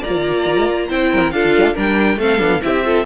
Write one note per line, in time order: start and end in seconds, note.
0.00 0.90 A#3
0.00 0.89 F4
0.00 0.86 D5
0.00 0.90 A#5
0.88 1.31 C4
0.88 1.32 E4
0.88 1.10 C5
0.88 1.31 G5
1.11 1.33 A#4
1.31 1.75 D4
1.31 1.74 F4
1.31 1.75 A4
1.31 1.74 F5
1.74 2.16 G3
1.74 2.17 D4
1.74 2.18 A#4
1.74 2.19 G5
2.16 2.38 A3
2.16 2.38 C4
2.16 2.62 A4
2.16 2.62 F5
2.38 2.61 B3
2.38 2.59 D4
2.61 3.04 C4
2.61 2.83 E4
2.61 2.85 G4
2.61 3.04 E5
2.84 3.04 F4
2.84 3.04 A4